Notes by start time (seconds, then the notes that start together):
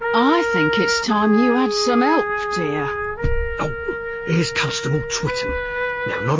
0.00 A#4
1.08 G#4
3.16 A#4
5.25 B4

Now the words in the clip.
I think it's time you had some help, dear. Oh, here's Constable Twitten. Now, not